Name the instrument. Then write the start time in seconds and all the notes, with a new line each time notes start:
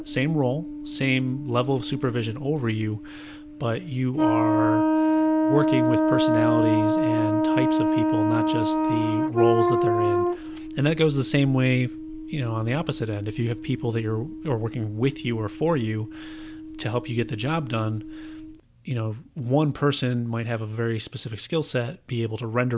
saxophone
0.00 D4
4.12 D#4
9.32 F4
10.34 D#4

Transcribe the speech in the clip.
Same role, same level of supervision over you, but you are working with personalities and types of people, not just the roles that they're in. And that goes the same way, you know, on the opposite end. If you have people that you're are working with you or for you to help you get the job done, you know, one person might have a very specific skill set, be able to render